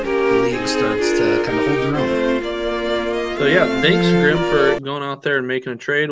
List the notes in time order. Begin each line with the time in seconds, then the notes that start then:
0.00 A#3 C#4 G4 A#4
0.50 C4 D#4 G#4
0.98 D4 F4 A#4
1.45 D#4 G4
1.92 A3 C4 F4 C5
2.41 A#3 D5
3.13 D#5
3.35 A3 C4 F5
3.82 F3 F4 A4
4.32 A#3 A#4 D5
4.55 A4